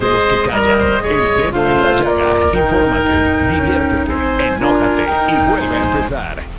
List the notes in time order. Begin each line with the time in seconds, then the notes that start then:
0.00 G#3 G#4 C5 D#5
0.51 G3 A#4
0.79 C5
1.00 G#3 G#4 C#5
1.49 A3 F4 C5 F5
2.03 A#3 A#4 D5
2.53 D#3 D#4 G5
3.03 D#4
3.57 C#4
4.06 C4 C5 G#5
4.57 D4 F4 A#4
5.06 D#4 G5
5.58 G#3 C5 G#5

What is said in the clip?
de los que callan, el dedo en la llaga. Infórmate, diviértete, enójate y vuelve a empezar.